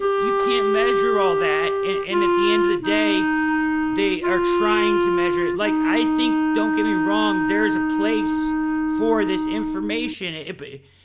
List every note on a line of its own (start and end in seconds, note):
0.00 2.07 G4
2.10 2.79 F4
2.79 4.19 D#4
4.20 5.58 F4
5.58 10.12 D#4